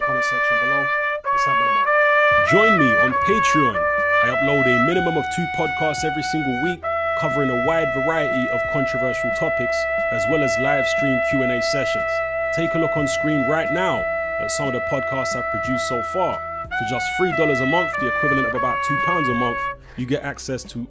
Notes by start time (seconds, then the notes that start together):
0.00 D5
1.24 C#5
1.85 D5
2.47 E5
2.78 D5
3.10 C#5
3.73 D5
4.31 E5
4.91 F#5
6.82 E5
16.70 F#5
17.32 E5
17.92 D5
18.55 C#5